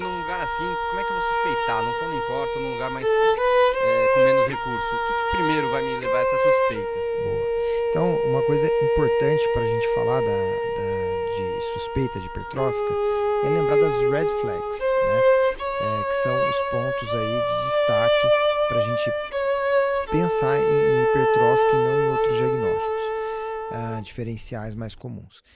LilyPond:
\new Staff \with { instrumentName = "violin" } { \time 4/4 \tempo 4 = 80 ais'1 | a'8 b'8 c''4 ais'2 | c''4 ais'2.~ | ais'1~ |
ais'8. gis'2. c''16~ | c''8. cis''2 d''4~ d''16~ | d''4.~ d''16 cis''4 a'4~ a'16~ | a'1 | }